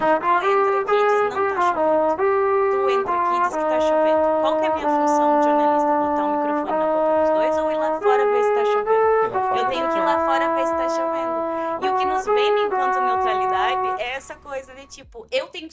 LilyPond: \new Staff \with { instrumentName = "trombone" } { \time 4/4 \tempo 4 = 137 dis'8 f'8 g'4 gis'4 g'8 f'8 | dis'4 g'2 f'4 | dis'2. d'4~ | d'2.~ d'16 dis'8.~ |
dis'2~ dis'16 gis'4.~ gis'16~ | gis'16 a'4 fis'4 e'4.~ e'16~ | e'2. fis'4 | gis'4 fis'2. | }